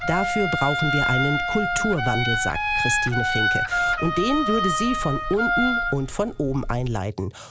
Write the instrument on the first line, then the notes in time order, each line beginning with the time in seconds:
oboe
0.00 F5
1.96 F#5
2.54 G#5
3.11 F#5
3.70 F5
3.97 D#5
5.37 F5